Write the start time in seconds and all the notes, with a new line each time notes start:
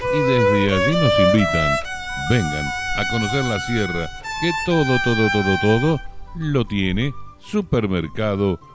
0.00 B4
0.69 C#5
0.91 D5
1.38 E5
1.84 F#5
4.23 A5
4.69 G5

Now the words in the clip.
Y desde allí nos invitan, vengan a conocer la sierra, que todo, todo, todo, todo lo tiene Supermercado